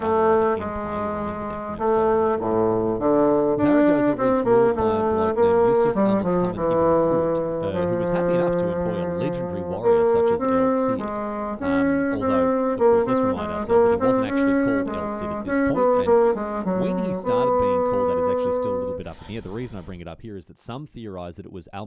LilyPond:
\new Staff \with { instrumentName = "bassoon" } { \time 4/4 \tempo 4 = 101 a4 gis2 a4 | a,4 d4 d'4 c'8 ais8 | a4 ais4 g8 f8 e4~ | e4 f2.~ |
f8 ais4 c'4 gis4 cis'8~ | cis'8 c'4 ais8 c'8 gis8 ais8 c'8 | cis'4 gis4 cis'8 b8 ais8 gis8 | fis4 b2. | }